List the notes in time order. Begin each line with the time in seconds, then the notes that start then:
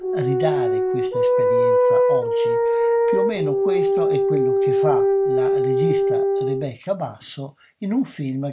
0.00 F#4
1.11 B4
2.22 A#4
3.35 G4